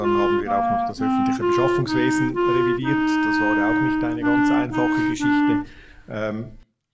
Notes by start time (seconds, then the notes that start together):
0.00 F4
0.43 A#3
0.97 C4
1.38 F4
1.84 D#4
2.32 F4
2.81 D#4
4.19 D4
4.69 D#4
5.16 D4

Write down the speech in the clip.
dann haben wir auch noch das öffentliche Beschaffungswesen revidiert. Das war ja auch nicht eine ganz einfache Geschichte. Ähm,